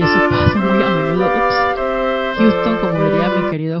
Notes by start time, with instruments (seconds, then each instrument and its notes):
0.00 bassoon D4, clarinet F4, oboe A4, flute D5
0.30 oboe B4
0.54 bassoon C4, oboe C5, flute E5
0.61 clarinet G4
1.14 bassoon B3, oboe D5, flute F5
1.75 bassoon C4, oboe C5, flute E5
2.35 bassoon F3, clarinet A4, flute D5
2.93 bassoon G3, clarinet G4, oboe B4
3.26 clarinet F4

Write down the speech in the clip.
eso pasa muy a menudo, ups, Houston, como diría mi querido